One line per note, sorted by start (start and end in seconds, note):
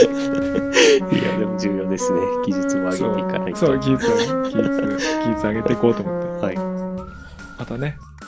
0.00 0.99 C#4
0.99 1.97 F#3
1.97 2.47 B3
2.49 2.98 C#4
2.98 3.49 F#3
3.50 4.00 G#3
4.01 4.25 A#3
4.25 4.50 C4
4.50 5.01 C#4
5.02 5.53 D#4
5.53 6.02 G#3
6.02 6.53 F3
6.53 7.03 F#3